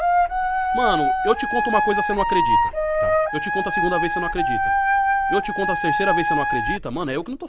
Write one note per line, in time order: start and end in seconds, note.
0.00 0.27 F5
0.28 1.34 F#5
1.34 2.15 G#5
2.16 2.70 A#5
2.73 3.26 D#5
3.26 4.34 G#5
4.36 5.42 G5
5.42 6.77 G#5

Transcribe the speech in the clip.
Mano, eu te conto uma coisa você não acredita. Tá. Eu te conto a segunda vez você não acredita. Eu te conto a terceira vez você não acredita, mano, é eu que não tô